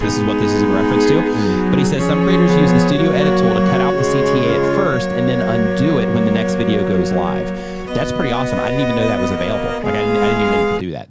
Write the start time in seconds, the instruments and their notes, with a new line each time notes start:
0.00 cello G#3, viola B3, violin D#4 G#4
1.46 cello F#3
1.97 cello F3, viola C#4, violin G#4 C#5
2.46 viola B3
2.94 cello F#3, viola A#3, violin F#4
3.92 cello C#3, viola G#3
4.46 violin F4
4.89 cello F#3, viola A#3, violin F#4
7.85 cello B3, viola B3, violin D#5
9.34 cello A#3
9.81 cello G#3, violin G#4 F5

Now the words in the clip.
This is what this is in reference to. But he says some creators use the Studio Edit tool to cut out the CTA at first and then undo it when the next video goes live. That's pretty awesome. I didn't even know that was available. Like I didn't I didn't even know you could do that.